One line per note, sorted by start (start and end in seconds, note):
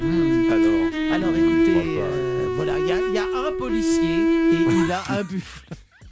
0.00 0.92 E4
0.92 1.21 D#4
1.21 1.83 E4
1.85 3.68 F#4
3.68 4.89 E4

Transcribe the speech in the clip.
Hum. Alors, Alors, Non, écoutez, euh, voilà, il y a, il y a un policier et il a un buffle.